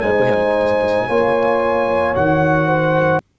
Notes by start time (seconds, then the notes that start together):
0.00 G#3 D#4 C5 G#5
1.07 A#3 F4 C#5
2.15 D#3 F#4 F#5
2.67 C5